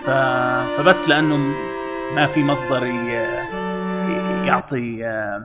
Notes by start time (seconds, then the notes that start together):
0.00 D4 F4 D5 A#5
1.16 E4 G4 C5
2.32 F4 A5
3.47 F#3 A4 D5